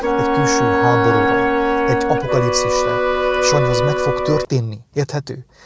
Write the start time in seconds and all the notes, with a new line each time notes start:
0.00 A#3 C#4 C#5 F#5
2.21 B3 F#4 B4 D5